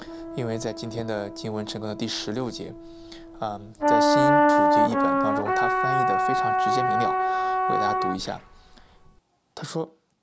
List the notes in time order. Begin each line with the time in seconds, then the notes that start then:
0.00 E4
3.81 D4
4.90 C#4
5.46 F#4